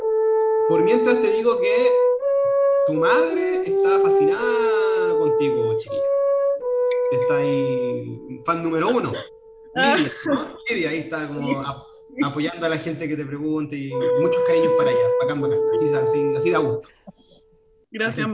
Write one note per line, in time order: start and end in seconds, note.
0.00 1.46 A4
1.47 2.19 B4
2.19 2.92 C#5
2.93 3.29 B4
3.29 3.64 F#4
3.64 4.37 G4
4.39 5.85 A4
5.86 6.60 C#5
6.60 8.07 B4
8.07 13.90 A4
13.90 15.37 B4
15.38 16.85 A4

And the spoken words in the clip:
Por mientras te digo que tu madre está fascinada contigo, chiquilla. Está ahí, fan número uno. Lidia, ¿no? Lidia ahí está como apoyando a la gente que te pregunte y muchos cariños para ella. Bacán, bacán. Así, así, así da gusto. Gracias, así.